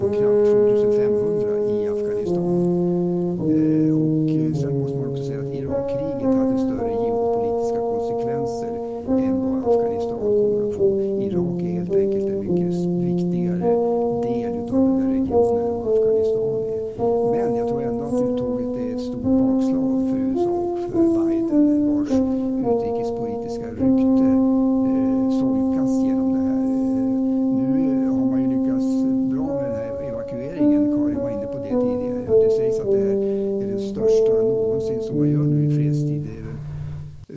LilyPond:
\new Staff \with { instrumentName = "tuba" } { \time 4/4 \tempo 4 = 53 gis2 f4 dis4 | cis4 cis'8 c'8 ais2 | c'8 ais8 gis8 g8 f8 g8 f4 | ais4 c'8 ais8 a4 ais4 |
b4 c'4 f'8 e'8 d'8 c'8 | ais4 c'2.~ | c'2 cis'4 d'8 cis'8 | b8 a8 g4 a4 d4 | }